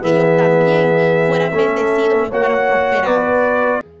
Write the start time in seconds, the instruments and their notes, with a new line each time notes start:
0.00 tuba E3, trombone B3, horn G#4, trumpet E5
1.51 tuba A3, trombone C#4, horn A4
2.29 tuba A#3, trombone F#4, horn C#5, trumpet F#5
3.04 tuba B3, horn B4, trumpet D5